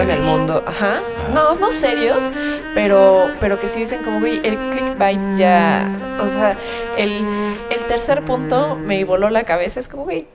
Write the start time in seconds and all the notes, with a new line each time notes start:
0.00 C4
0.50 A#3
1.58 D#4
1.83 D4
2.08 C4
2.32 D4
2.62 D#4
2.88 C4
3.16 D4
3.36 A#3
3.92 D#4
4.45 C4
4.96 G3
5.99 C4
6.53 A#3
7.05 G#3
7.55 A#3
8.10 D#3